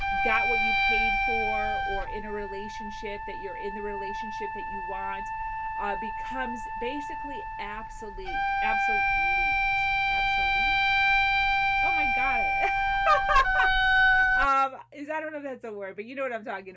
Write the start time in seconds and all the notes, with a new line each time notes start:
0.00 G5
2.05 A5
8.25 G5
13.43 F#5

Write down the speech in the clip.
got what you paid for or in a relationship that you're in the relationship that you want uh, becomes basically obsolete obsolete obsolete oh my god um, is I don't know if that's a word, but you know what I'm talking